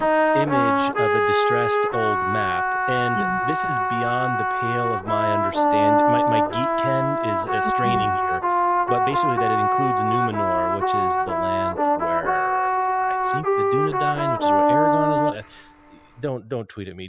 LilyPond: \new Staff \with { instrumentName = "trombone" } { \time 4/4 \tempo 4 = 125 dis'4 cis'4 gis'2 | fis'1~ | fis'2~ fis'8 e'4 d'8~ | d'4. e'2 fis'8~ |
fis'4. f'4 fis'8 f'8 fis'8~ | fis'4. e'4 fis'4 e'8~ | e'8 d'8 e'8 fis'2~ fis'8 | g'4 fis'8 e'8 d'2 | }